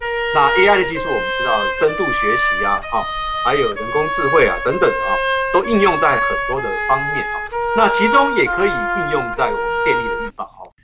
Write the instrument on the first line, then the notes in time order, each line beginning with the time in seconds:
oboe
0.00 A#4
0.94 C5
1.87 D5
2.81 D#5
3.75 C#5
4.70 C5
5.62 C#5
6.56 G#4
7.51 A#4
8.44 F4
9.36 A#4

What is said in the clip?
那 AI 的技术，我们知道深度学习啊，哈，还有人工智慧啊等等啊，都应用在很多的方面啊。那其中也可以应用在我们电力的预报啊。